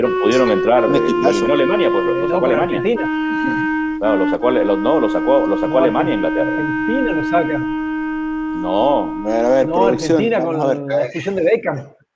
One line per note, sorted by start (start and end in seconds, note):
0.00 0.72 F#4
0.72 2.92 F4
2.92 4.00 D#4
4.00 4.37 D4
4.37 10.23 D#4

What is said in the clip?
pudieron, entrar. Eh, no Alemania, pues lo, sacó Alemania. Argentina. Claro, lo sacó, no, lo sacó, lo sacó Alemania Inglaterra. Argentina lo saca. No. A ver, a ver, no, Argentina con la expulsión de Beckham.